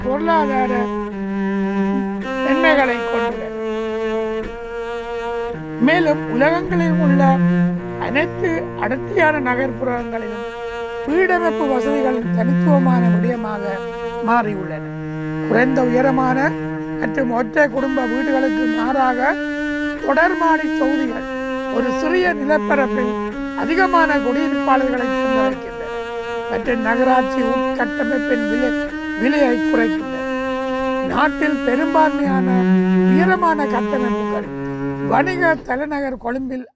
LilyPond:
\new Staff \with { instrumentName = "cello" } { \time 4/4 \tempo 4 = 54 gis4 g4 c'8 ais8 a4 | ais4 dis4 f4 ais,4~ | ais,4 ais4 a4 f4 | ais4 dis2. |
dis'4 d'4 dis'4 c'4 | gis4 cis'4. c'8 ais4 | c'4 d'4 dis'4 c'4 | cis'4 fis4 gis4 cis4 | }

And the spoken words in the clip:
பொருளாதார நன்மைகளை கொண்டுள்ளன. மேலும் உலகங்களில் உள்ள அனைத்து அடர்த்தியான நகர்ப்புறங்களிலும் வீடமைப்பு வசதிகளின் தனித்துவமான விடயமாக மாறியுள்ளன. குறைந்த உயரமான மற்றும் ஒற்றை குடும்ப வீடுகளுக்கு மாறாக தொடர்மாடி தொகுதிகள் ஒரு சிறிய நிலப்பரப்பில் அதிகமான குடியிருப்பாளர்களை தங்க வைக்கின்றன மற்றும் நகராட்சி உட்கட்டமைப்பின் விலை விலையை குறைக்கின்றன. நாட்டில் பெரும்பான்மையான உயரமான கட்டமைப்புகள் வணிக தலைநகர் கொழும்பில்